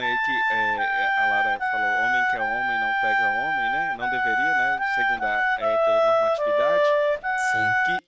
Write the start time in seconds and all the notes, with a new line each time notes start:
0.00 A5
0.77 G5
1.59 F#5
2.37 G5
4.00 F#5
4.78 G5
5.19 F#5
5.60 E5
6.37 D5
7.22 F#5